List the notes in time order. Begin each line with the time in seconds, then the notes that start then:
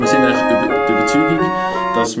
0.00 C4 G#4 D#5 G#5
0.34 D#4
0.69 C#4 G#4 C#5 F5
1.37 F#3 F#4 A#5
1.74 F4